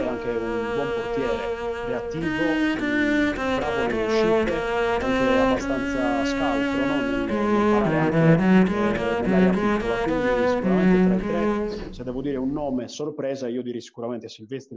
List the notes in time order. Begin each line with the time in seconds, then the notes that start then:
0.00 A#3
2.22 D#4
2.79 D4
3.36 C4
3.62 A#3
3.91 A3
4.48 A#3
5.01 C4
5.60 C#4
7.29 G#3
7.85 D#3
8.12 E3
8.38 F#3
8.67 G#3
8.96 A#3
9.26 F#3
9.54 G#3
9.81 A#3
10.09 B3
10.62 F#3
11.22 G#3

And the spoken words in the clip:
è anche un buon portiere, reattivo, mh, bravo nelle uscite, è anche abbastanza scaltro no? nel, nel, parare anche eh, nell'area piccola. Quindi sicuramente tra i tre, se devo dire un nome sorpresa, io direi sicuramente Silvestri